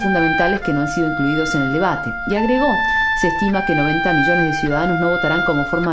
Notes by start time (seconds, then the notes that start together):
0.00 G5
0.60 F5
2.35 A5
3.53 G5
4.70 F5